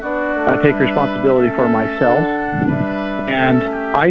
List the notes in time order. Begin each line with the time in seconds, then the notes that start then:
0.00 B3 D4 F#4 D5
0.34 A3
0.67 G3 B4 E5
1.35 A3 C#4 A4
2.00 D3 D4 F#5
2.67 G3 B4 E5
3.35 A3 C#4 A4
3.72 G4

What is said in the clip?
I take responsibility for myself, and I